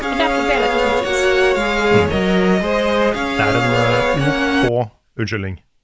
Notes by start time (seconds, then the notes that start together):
0.00 C#4 G#4 C#5 F5
0.54 B3
1.04 A#3 F#4 F#5
1.54 G#3 G#4 F5
2.09 F#3 A#4 D#5
2.60 G#3 G#4 C5
3.14 C#4 C#5 F5
3.65 B3
4.18 A#3 C#4 F#5